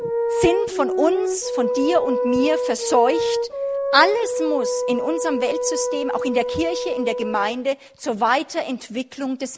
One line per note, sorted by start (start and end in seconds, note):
0.00 0.68 A#4
0.68 1.38 F#4
1.41 2.78 B4
2.78 3.48 A#4
3.50 4.17 C#5
4.17 7.66 B4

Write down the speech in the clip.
sind von uns, von dir und mir verseucht. Alles muss in unserem Weltsystem, auch in der Kirche, in der Gemeinde, zur Weiterentwicklung des